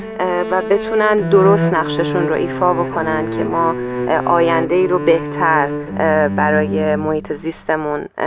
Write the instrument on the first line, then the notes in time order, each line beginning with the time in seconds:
cello
0.00 A3
1.20 E3
1.74 D3
2.32 C3
2.96 A2
3.51 B2
4.11 C3
4.68 D3
5.89 G2